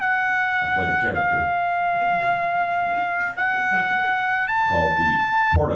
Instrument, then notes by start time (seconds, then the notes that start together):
trumpet
0.00 F#5
1.14 F5
3.36 F#5
4.47 A5